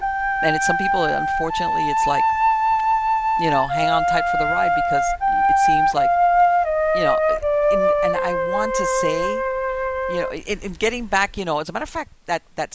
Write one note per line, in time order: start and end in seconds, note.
0.00 1.47 G5
1.47 3.68 A5
3.68 5.16 F5
5.19 5.93 G5
5.95 6.64 F5
6.64 7.38 D#5
7.41 8.14 D5
8.14 10.36 C5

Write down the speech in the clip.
and it's some people. Unfortunately, it's like, you know, hang on tight for the ride because it seems like, you know, in and I want to say you know, in, in getting back, you know, as a matter of fact, that that